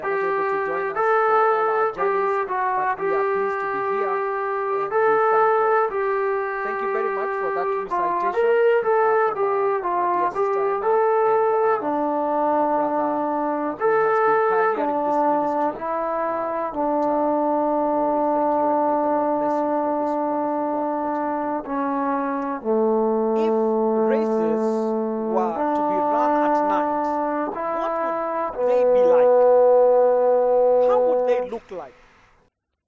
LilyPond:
\new Staff \with { instrumentName = "trombone" } { \time 4/4 \tempo 4 = 61 g'4 a'4 g'8 fis'8 g'4~ | g'4 a'4 g'2 | f'8 ais'8 a'8 g'8 f'8 g'8 a'4 | d'2 a'4 d'4 |
e'4 d'2.~ | d'2 cis'4 a4~ | a2 d'2 | e'4 b2. | }